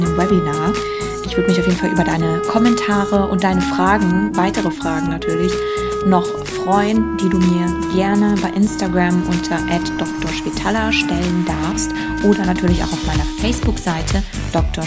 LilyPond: \new Staff \with { instrumentName = "clarinet" } { \time 4/4 \tempo 4 = 139 gis'2. ais'4 | dis'4 gis'2. | cis'4 dis'4 e'8 dis'8 cis'4 | gis'2. fis'4 |
e'1 | dis'1~ | dis'4 d'4 dis'2~ | dis'1 | }